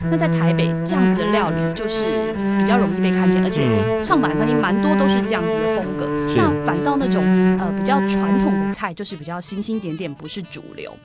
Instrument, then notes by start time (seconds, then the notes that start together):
cello
0.02 E3
0.89 F#3
1.16 G#3
1.46 E3
1.76 A3
2.34 G3
2.90 F#3
3.48 A3
4.08 D3
4.66 G3
5.24 A3
5.83 D3
7.00 F#3
7.58 G3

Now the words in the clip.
那在台北这样子的料理就是比较容易被看见，而且上板餐厅蛮多都是这样子的风格。那反倒那种呃比较传统的菜就是比较星星点点，不是主流。